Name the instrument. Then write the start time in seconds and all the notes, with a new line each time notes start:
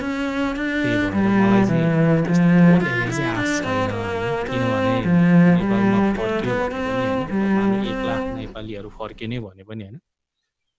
cello
0.00 C#4
0.56 D4
1.12 G3
1.67 E3
2.28 F3
2.80 F4
3.10 E4
3.35 D4
3.63 C4
3.90 A#3
4.47 C4
5.03 F3
5.59 G3
6.16 A3
6.44 B3
6.71 C4
7.30 G3
7.85 C4